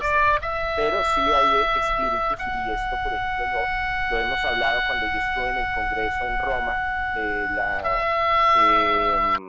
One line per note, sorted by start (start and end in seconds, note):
0.00 0.39 D5
0.41 2.36 E5
2.38 7.83 F#5
7.83 9.38 E5